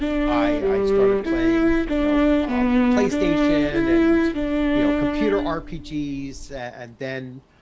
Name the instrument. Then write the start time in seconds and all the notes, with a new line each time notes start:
viola
0.00 D4
0.61 G3
1.25 E4
1.88 D4
2.48 B3
3.10 D4
3.73 E4
4.34 D4